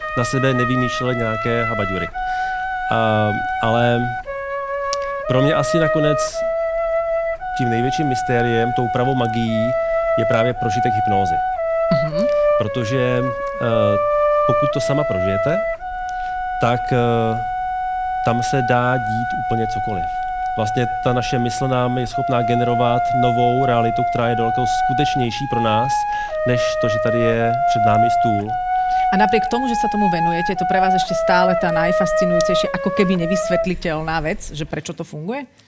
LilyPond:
\new Staff \with { instrumentName = "flute" } { \time 4/4 \tempo 4 = 57 dis''4 e''4 fis''2 | cis''4 dis''4 e''4 fis''4~ | fis''4 e''4 fis''4 e''8 d''8 | cis''4 d''4 e''4 fis''4~ |
fis''1~ | fis''4 f''2 fis''4 | gis''4 dis''4 f''4 fis''4 | gis''4 fis''8 e''8 dis''4 cis''8 dis''16 e''16 | }